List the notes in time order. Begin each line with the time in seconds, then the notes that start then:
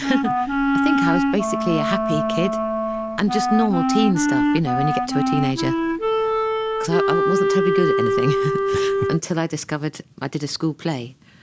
0.00 C#4
0.23 B3
0.47 C#4
1.36 A3
3.26 B3
3.69 C4
4.13 D4
4.63 B3
5.07 C4
5.54 E4
5.99 A4
6.89 G4